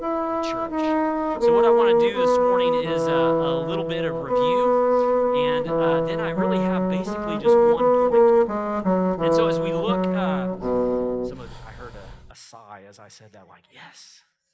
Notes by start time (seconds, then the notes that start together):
0.00 E4
0.69 D#4
1.40 A#3
2.13 B3
2.83 E3
4.27 B3
5.64 E3
6.35 F#3
7.04 G#3
7.43 A#3
7.76 B3
8.10 A#3
8.47 G#3
8.84 F#3
9.16 E3
9.86 F#3
10.60 B2